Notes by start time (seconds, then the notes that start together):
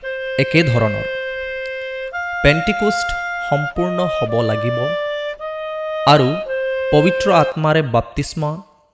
0.02 C5
2.12 F5
3.75 D#5
4.28 D5
5.39 D#5
6.46 C5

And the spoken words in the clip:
একেধৰণৰ পেণ্টিকুষ্ট সম্পূৰ্ণ হ'ব লাগিব আৰু পবিত্ৰ আত্মাৰে বাপ্তিস্মা